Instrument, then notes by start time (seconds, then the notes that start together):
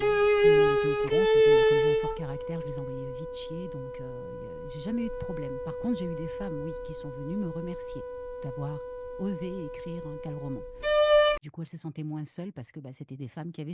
violin
0.00 G#4
1.09 A4
2.17 B4
10.83 D5